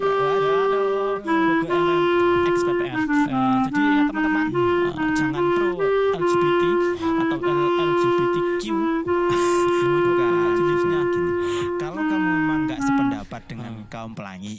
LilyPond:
\new Staff \with { instrumentName = "clarinet" } { \time 4/4 \tempo 4 = 146 g'2. e'4 | f'2. dis'8 d'8 | c'4 d'4 dis'4 f'4 | dis'4 f'4 g'4 f'4~ |
f'4 e'4 f'2~ | f'4 e'4 f'2~ | f'1~ | f'4 dis'2 cis'4 | }